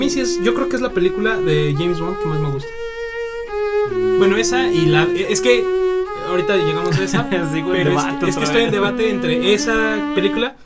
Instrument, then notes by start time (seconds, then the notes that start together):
viola
0.01 F4
0.90 F#4
1.74 G#4
2.61 A#4
3.47 G#4
3.91 F#4
4.34 F4
5.24 F#4
6.06 G#4
6.96 C#4
8.70 B3
9.57 D4